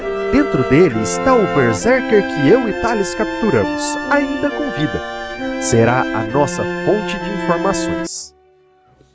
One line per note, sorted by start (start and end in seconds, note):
0.00 0.90 G3
0.00 0.90 A#3
0.00 0.91 G4
0.00 0.90 E5
0.90 1.81 F3
0.90 1.79 C4
0.90 1.79 A4
0.90 1.79 F5
1.79 2.71 C4
1.79 2.69 E4
1.79 3.58 C5
1.79 2.70 G5
2.70 5.39 F4
2.70 3.15 F4
2.70 4.49 A5
3.15 3.59 E4
3.59 4.03 D4
3.59 5.39 D5
4.04 4.49 C4
4.49 5.38 A#3
4.49 6.28 G5
5.38 6.27 C4
5.38 6.29 E4
5.38 8.07 C5
6.29 8.07 F3
6.29 7.19 F4
6.29 8.07 A5
7.19 8.07 E4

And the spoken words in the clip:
Dentro dele está o Berserker que eu e Thales capturamos, ainda com vida. Será a nossa fonte de informações.